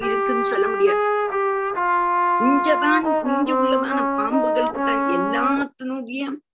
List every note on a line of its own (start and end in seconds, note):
0.01 0.87 G4
0.87 1.30 G#4
1.31 1.74 G4
1.75 3.04 F4
3.04 3.25 D#4
3.25 3.45 C#4
3.45 3.87 C4
3.87 4.30 C#4
4.30 4.73 D#4
4.74 5.60 C#4